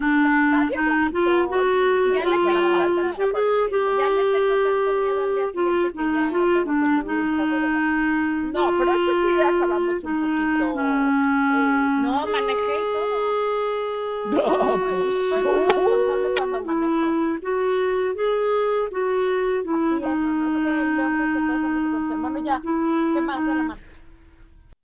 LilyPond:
\new Staff \with { instrumentName = "clarinet" } { \time 4/4 \tempo 4 = 81 d'4 dis'8 f'8 fis'4 f'4~ | f'16 g'16 gis'8 g'2~ g'8 f'8 | dis'8 f'8 d'8 dis'2 f'8~ | f'4. dis'4 cis'4.~ |
cis'8 gis'2. fis'8~ | fis'2~ fis'8 e'4 fis'8~ | fis'8 gis'4 fis'4 e'8 dis'4~ | dis'2~ dis'8 e'4 dis'8 | }